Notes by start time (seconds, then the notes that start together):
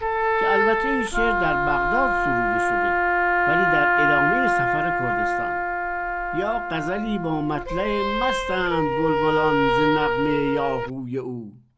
0.00 A4
1.12 F4
7.66 C5
8.69 A#4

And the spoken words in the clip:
که البته این شعر در بغداد سروده شده ولی در ادامه سفر کردستان. یا غزلی با مطلع مستند بلبلان ز نغمه یاهوی او.